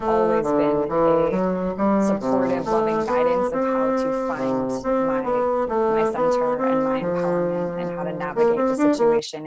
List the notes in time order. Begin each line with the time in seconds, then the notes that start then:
0.00 A3
0.43 D3
0.88 E3
1.30 F#3
1.77 G3
2.19 C3
2.64 A3
3.06 B3
3.53 C4
4.36 C3
4.83 C4
5.23 B3
5.68 A3
6.15 B3
6.57 C4
7.00 F3
8.35 A#3
8.55 C4
8.77 D4
8.97 A#3